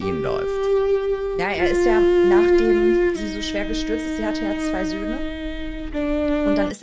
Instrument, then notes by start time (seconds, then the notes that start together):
viola
0.00 G4
1.58 F4
3.15 D#4
5.92 D4